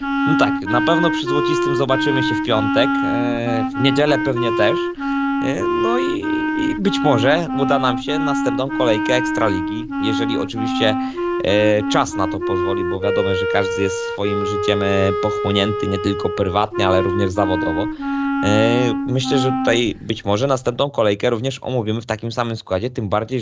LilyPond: \new Staff \with { instrumentName = "clarinet" } { \time 4/4 \tempo 4 = 97 cis'4 dis'4 f'4 dis'4 | cis'4. c'8 cis'8 dis'8 f'4 | cis'4 f'4 dis'4 cis'4 | c'4 cis'4 dis'2 |
cis'4 c'4 f'8 dis'8 cis'8 dis'8 | f'4 ais'2 gis'4~ | gis'2. f'4 | dis'4 cis'2 c'4 | }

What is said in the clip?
no tak, na pewno przy Złocistym zobaczymy się w piątek, eee, w niedzielę pewnie też. No i, i, być może uda nam się następną kolejkę Ekstraligi, jeżeli oczywiście czas na to pozwoli, bo wiadomo, że każdy jest swoim życiem pochłonięty nie tylko prywatnie, ale również zawodowo. Myślę, że tutaj być może następną kolejkę również omówimy w takim samym składzie, tym bardziej,